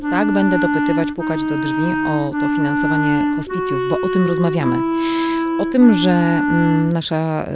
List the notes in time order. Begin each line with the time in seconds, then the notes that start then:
0.00 D4
1.15 D#4
2.30 D4
3.46 F#4
4.58 E4
5.77 D4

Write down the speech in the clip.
Tak, będę dopytywać, pukać do drzwi o to finansowanie hospicjów, bo o tym rozmawiamy. O tym, że mm, nasza